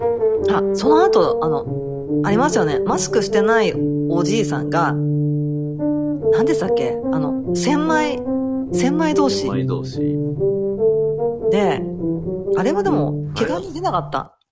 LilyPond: \new Staff \with { instrumentName = "tuba" } { \time 4/4 \tempo 4 = 145 ais8 a8 g4 a4 ais4 | cis4 d8 f8 a8 g8 fis8 g8 | a4 d2.~ | d2 d'4 a4 |
ais4 c'4 f4 b4 | c'4 f4 g4 c4 | d4 g4 a4 ais8 a8 | g8 f8 e8 fis8 g4 d4 | }